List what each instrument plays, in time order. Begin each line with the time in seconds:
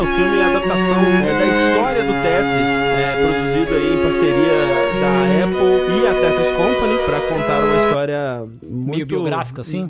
0.00 cello C#4, viola F4, violin C#5 G#5
0.60 cello F#3, viola F#4, violin A#5
0.95 viola F4, violin G#5
1.22 cello G#3, viola D#4, violin C5 F#5
1.83 cello C#3, viola C#4, violin G#4 F5
3.66 cello C#4, viola F4, violin C#5
4.28 cello A#3, violin A#4
4.91 cello F#3, viola F#4
5.51 cello B3, violin B4 D#5
6.72 cello A#3
7.35 cello G#3, viola G#4, violin E5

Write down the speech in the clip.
O filme é a adaptação é, da história do Tetris, é, produzido aí em parceria da Apple e a Tetris Company, pra contar uma história muito biográfica, assim?